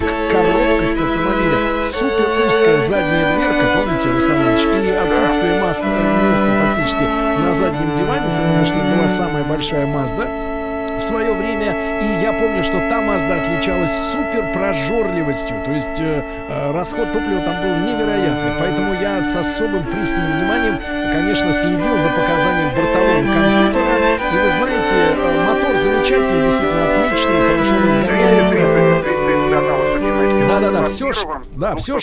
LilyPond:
<<
  \new Staff \with { instrumentName = "violin" } { \time 4/4 \tempo 4 = 62 cis''4 e''4 fis''4 g''8 fis''8 | e''4 fis''4 e''2 | fis''2 e''2~ | e''1~ |
e''4. fis''2~ fis''8~ | fis''8 g''4 fis''4 g''4 a''8 | g''8 a''8 g''8 fis''8 g''4 e''4~ | e''4 d''8 c''8 b'8 c''8 b'4 | }
  \new Staff \with { instrumentName = "violin" } { \time 4/4 a'4 b'4 cis''4 b'4~ | b'8 a'4. b'4 a'4~ | a'1~ | a'1~ |
a'1~ | a'2~ a'8 b'4 c''8 | d''8 c''8 b'8 a'8 g'2 | c''8 b'8 a'8 g'8 fis'4 g'4 | }
  \new Staff \with { instrumentName = "viola" } { \time 4/4 e'2 a'4 d'4 | e'4 d'2 cis'4 | d'2 cis'2~ | cis'1~ |
cis'4. d'2~ d'8~ | d'8 e'4 d'2 e'8~ | e'4 d'2 c'8 d'8 | e'4 a4 d'2 | }
  \new Staff \with { instrumentName = "cello" } { \time 4/4 a4 gis4 a4 b4 | cis'4 d'4 g4 a4 | d8 e8 fis8 d8 a2~ | a1~ |
a4. d'4 d4 d'8~ | d'8 cis'4 d'4 b4 a8 | g8 a8 b8 c'4 b8 c'8 b8 | a8 g8 fis8 e8 d4 g4 | }
>>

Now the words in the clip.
короткость автомобиля. Супер узкая задняя дверка, помните, Рустам Иванович? И отсутствие маст- э, места фактически на заднем диване, несмотря на то, что была самая большая Mazda в свое время, и я помню, что та Mazda отличалась супер прожорливостью, то есть э, э, расход топлива там был невероятный, поэтому я с особым пристальным вниманием, конечно, следил за показанием бортового компьютера, и вы знаете, э, мотор замечательный, действительно отличный, хорошо разгоняется. 230, 231 лошадиная сила. Да, да, да, он все, да, все 250.